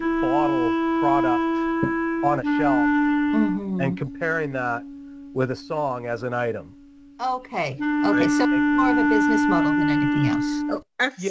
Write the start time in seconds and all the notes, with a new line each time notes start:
0.00 E4
2.42 D4
3.59 C#4
7.78 D4